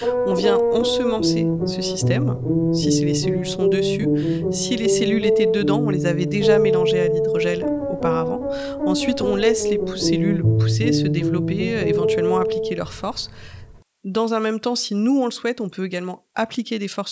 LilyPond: \new Staff \with { instrumentName = "tuba" } { \time 4/4 \tempo 4 = 150 b4 ais4 b4 e4 | fis4 b,4 e4 d4 | fis4 g4 d8 e8 fis4 | g4 a4 d2 |
a2. d'8 cis'8 | b4 cis'4 d'8 cis'8 b8 a8 | gis8 fis8 e4 a,4 d4 | e4 fis8 gis8 a2 | }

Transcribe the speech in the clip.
on vient ensemencer ce système si les cellules sont dessus. Si les cellules étaient dedans, on les avait déjà mélangées à l'hydrogel auparavant. Ensuite, on laisse les cellules pousser, se développer, euh, éventuellement appliquer leurs forces. Dans un même temps, si nous on le souhaite, on peut également appliquer des forces